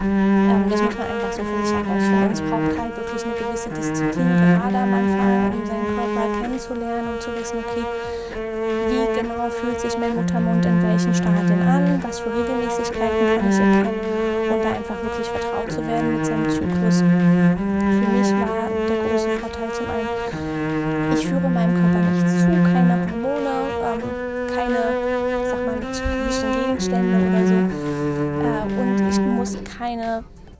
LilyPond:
\new Staff \with { instrumentName = "cello" } { \time 4/4 \tempo 4 = 65 g8. gis16 ais8 gis8 g8 dis8 ais4 | dis8 f8 g4 gis4 ais4~ | ais4 a4 ais4 f4~ | f4 ais4 a8 g8 a4 |
ais4 dis4 f4 g4 | a4 ais4 dis4 f4~ | f4 ais4 b2 | c'4 fis4 d4 g4 | }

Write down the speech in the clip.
Ähm, das muss man einfach so für sich herausfinden. Und es braucht halt wirklich eine gewisse Disziplin, gerade am Anfang, um seinen Körper kennenzulernen, um zu wissen, okay, wie genau fühlt sich mein Muttermund in welchen Stadien an, was für Regelmäßigkeiten kann ich erkennen und da einfach wirklich vertraut zu werden mit seinem Zyklus. Für mich war der große Vorteil zum einen, ich führe meinem Körper nichts zu, keine Hormone, ähm, keine, ich sag mal, mechanischen Gegenstände oder so. Äh, und ich muss keine